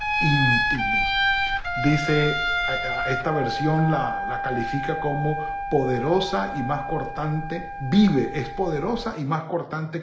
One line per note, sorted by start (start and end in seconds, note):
0.00 0.78 G#5
0.78 1.59 G5
1.63 3.23 F5
3.23 9.11 G5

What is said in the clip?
íntimos. Dice, esta versión la, califica como poderosa y más cortante, vive, es poderosa y más cortante